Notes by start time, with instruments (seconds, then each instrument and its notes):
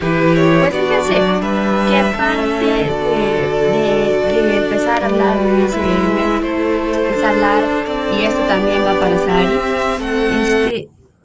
0.00 cello E3, viola E4, violin G4 B4
0.35 violin C#5
0.70 cello B3, viola D4, violin F#4 D5
1.07 cello F#3
1.40 cello G3, violin B4 E5
2.12 cello A3, viola C#4, violin A4
2.84 cello D3, viola F#4, violin D5
4.29 cello D4
4.99 cello G3, viola G4, violin B4
5.34 viola F#4
5.71 cello G#3, viola E4, violin E5
6.42 cello A3, violin A4 C5
7.14 cello D4, viola D4
7.85 cello C4, violin D5
8.56 cello B3, violin G4
9.29 viola C4, cello C4, violin E5
9.99 cello A3, violin A4 F#5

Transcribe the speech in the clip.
Pues fíjense que parte de, de, de empezar a hablar de SM es hablar, y esto también va para Sari, este,